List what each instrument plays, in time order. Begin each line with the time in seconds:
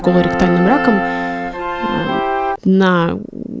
0.00 bassoon F3, clarinet C4, oboe A4, flute F5
1.52 clarinet F4, bassoon F4, oboe C5, flute A5
2.06 bassoon E4, clarinet G4, flute G5